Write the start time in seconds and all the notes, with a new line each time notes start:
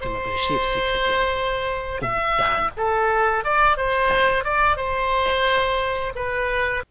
0.00 C5
2.01 E5
2.76 A4
3.44 D5
3.77 C5
4.44 D5
4.76 C5
6.15 B4